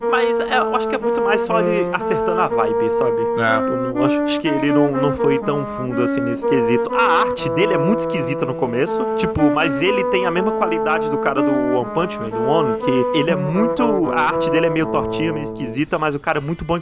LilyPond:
\new Staff \with { instrumentName = "bassoon" } { \time 4/4 \tempo 4 = 122 ais4 a4 ais4 f4 | a4 ais2 c'4 | d'4 dis'8 d'8 c'8 ais8 gis4 | cis'4 ais4 b4 e4~ |
e2 a4 d'8 cis'8 | b4 a2 d'4 | gis4 a4 b4 fis8 e8 | d8 b,8 e4 a,2 | }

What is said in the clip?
Mas é, eu acho que é muito mais só ele acertando a vibe, sabe? é. Tipo, não, acho, acho que ele não, não foi tão fundo assim nesse quesito. A arte dele é muito esquisita no começo, tipo, mas ele tem a mesma qualidade do cara do One Punch Man, do One, que ele é muito. A arte dele é meio tortinha, meio esquisita, mas o cara é muito bom em